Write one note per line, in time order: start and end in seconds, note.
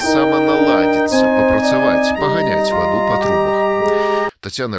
0.00 2.70 D#4
0.00 0.56 D#4
0.00 1.10 A#4
0.00 1.07 G5
0.56 1.10 D4
1.10 2.17 C4
1.10 1.61 C5
1.10 2.15 G#5
1.61 2.15 D5
2.15 3.77 G3
2.15 4.29 D#5
2.15 4.29 A#5
2.70 3.20 F4
3.20 4.27 G4
3.78 4.29 G#3